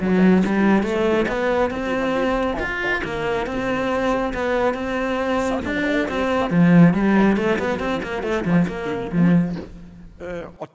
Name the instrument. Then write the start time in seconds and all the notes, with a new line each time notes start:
cello
0.00 F#3
0.45 G3
0.82 A3
1.27 B3
1.70 C4
2.59 F4
3.04 A#3
3.46 C4
4.33 B3
4.74 C4
5.64 D4
6.08 C4
6.50 F3
6.93 G3
7.36 A3
7.58 B3
7.79 C4
8.02 A#3
8.23 A3
8.44 F3
8.67 A#3
9.12 F3